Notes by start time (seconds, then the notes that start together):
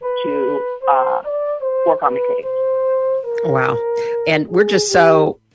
0.01 B4
0.81 C5
1.24 D5
1.60 C5
2.01 B4
2.42 C5
3.23 A#4
4.48 G#4
4.88 G4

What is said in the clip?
to uh, work on the case. Wow, and we're just so